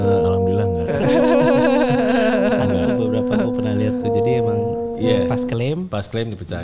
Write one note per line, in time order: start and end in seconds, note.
0.00 1.00 A#3
1.03 4.02 B3
4.02 5.01 A#3
5.01 5.51 B3